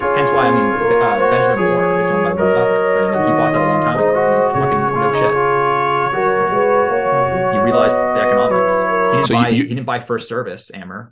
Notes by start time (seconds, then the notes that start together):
0.00 C#4 F4 G#4 C#5
0.37 C4
0.79 A#3 A#4
1.17 F#4 C5
1.57 F3 G#4 C#5
2.36 F#3 A#4 D#5
3.13 D#3 F#4
3.54 F4
3.94 G#3 D#4 C5
4.14 F#4
4.53 C#3 G#4 C#5
4.95 F4
5.13 D#4
5.33 F4
6.12 F#3 F#4 A#4
6.50 G#3 B4
6.88 A#3 C#5
7.32 F#3
7.69 B3 D#5
8.10 B4
8.49 F#3 E4 C#5
8.88 A#4